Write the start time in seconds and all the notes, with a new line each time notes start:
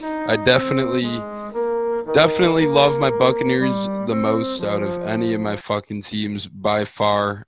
0.00 D#4
0.52 C4
1.02 G#3
1.53 A#3
2.05 D#3
2.58 A#3
3.58 G3
4.09 C4
4.58 F3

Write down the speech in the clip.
I definitely, definitely love my Buccaneers the most out of any of my fucking teams by far.